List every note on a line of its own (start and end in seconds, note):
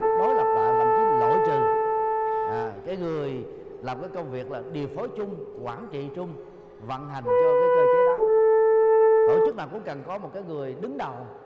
0.00 2.73 A4
2.73 7.25 G4
7.25 8.16 B4
8.18 9.52 A4